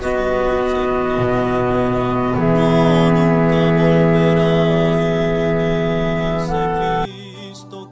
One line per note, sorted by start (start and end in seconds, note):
0.00 1.17 B3
0.00 7.05 B3
0.00 2.36 F#4
0.00 2.37 D#5
1.17 2.35 B2
2.36 7.05 E3
2.36 6.48 G#4
2.36 6.47 E5
6.47 7.05 A4
6.47 7.05 F#5